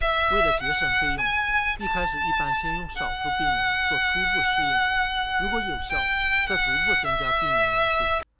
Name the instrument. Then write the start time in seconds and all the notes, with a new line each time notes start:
violin
0.01 E5
0.60 F#5
1.17 G#5
1.80 A5
2.95 F#5
5.89 G5
6.47 F#5
7.04 E5